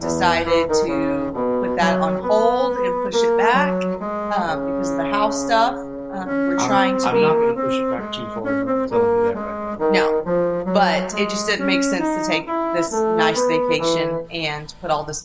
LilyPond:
\new Staff \with { instrumentName = "bassoon" } { \time 4/4 \tempo 4 = 135 e,4 e8 dis8 cis4 b,4 | fis4 b2 ais4 | fis4 gis4 cis2~ | cis2 cis'4 c'4 |
ais4 c'4 gis4 cis'8 c'8 | ais4 gis4 dis4 f4 | fis4 gis4 cis'4 dis'4 | e'4 a4 b4 e4 | }